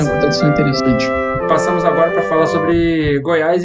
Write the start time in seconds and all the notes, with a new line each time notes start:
0.00 B3 G4 D5 G5
0.39 F5
0.71 C4 C5 E5
1.38 F3 A4 D5
2.08 G3 G4 B4
2.42 F4